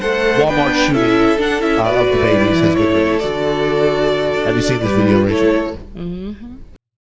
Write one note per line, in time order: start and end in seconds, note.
0.00 0.47 A3
0.00 0.47 A4
0.00 0.46 C5
0.00 0.46 F#5
0.46 0.91 B3
0.46 0.94 D4
0.46 0.92 B4
0.46 0.94 G5
0.91 1.37 C#4
0.91 1.37 E4
0.91 1.84 A4
0.91 1.39 E5
1.37 1.60 D4
1.37 1.61 D4
1.37 1.61 F#5
1.60 1.84 C#4
1.60 1.82 E4
1.60 1.83 E5
1.83 2.08 B3
1.83 2.29 F#4
1.83 2.76 B4
1.83 2.74 D5
2.08 2.30 A3
2.29 2.52 G3
2.29 3.20 E4
2.52 2.75 E3
2.74 3.23 A3
2.74 4.81 A4
2.74 3.19 C#5
3.19 4.35 D3
3.19 4.81 F#4
3.19 5.25 D5
4.35 4.80 D4
4.81 5.28 G3
4.81 5.04 G4
4.81 5.26 B4
5.07 5.28 F4
5.28 5.74 A3
5.28 5.73 E4
5.28 5.74 A4
5.28 5.76 C#5